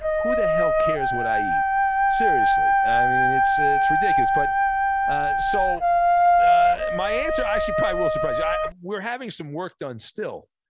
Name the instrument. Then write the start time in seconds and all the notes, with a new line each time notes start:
flute
0.00 D#5
0.95 G5
5.79 F5
6.77 D#5